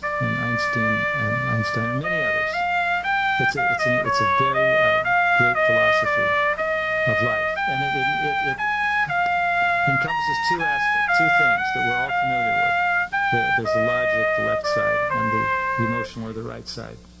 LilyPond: \new Staff \with { instrumentName = "trumpet" } { \time 4/4 \tempo 4 = 119 d''1 | dis''4 f''4 g''4 f''8 dis''8 | cis''4 dis''4 f''4 dis''4 | d''4 dis''2 g''4~ |
g''4 gis''4 f''2 | ais''4 gis''4 f''4 fis''4 | f''2 g''4 dis''4~ | dis''4 d''4 c''2 | }